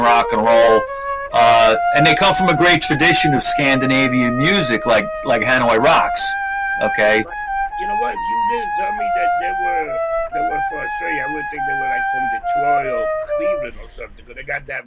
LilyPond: \new Staff \with { instrumentName = "flute" } { \time 4/4 \tempo 4 = 140 gis'8 ais'8 c''4 cis''4 dis''4 | f''4 fis''4 f''8 fis''16 gis''16 fis''4 | f''8 dis''2.~ dis''8~ | dis''4. f''4 g''4.~ |
g''4 gis''8 g''8 gis''4 ais''4 | gis''4 f''4 g''4 e''4 | f''8 g''8 gis''2 g''4~ | g''4 f''4 dis''4 d''4 | }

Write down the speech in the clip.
rock and roll. Uh, and they come from a great tradition of Scandinavian music, like like Hanoi Rocks. Okay, You know what? You didn't tell me that they were they were for Australia, I would think they were like from Detroit or Cleveland or something. Because they got that